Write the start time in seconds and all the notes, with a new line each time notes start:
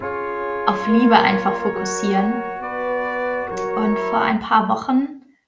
0.00 C#4 F4 G#4 C#5
0.85 A#3 A#4
1.72 F#3 F#4
2.59 B3 B4 D5
3.47 F#3 A#4 C#5
3.91 E4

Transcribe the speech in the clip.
auf Liebe einfach fokussieren. Und vor ein paar Wochen